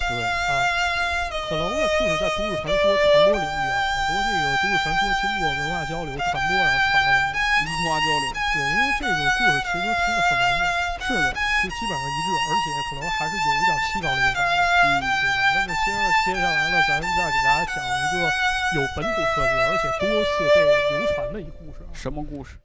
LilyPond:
\new Staff \with { instrumentName = "violin" } { \time 4/4 \tempo 4 = 90 f''2 dis''2 | d''4 g''2.~ | g''4~ g''16 f''16 g''4. gis''8 ais''8~ | ais''8 gis''4 fis''4 f''4.~ |
f''8 fis''8 gis''8 ais''2 a''8~ | a''4 g''8 f''4 g''4 a''8~ | a''8 g''4 a''4 fis''4.~ | fis''8 e''4. d''2 | }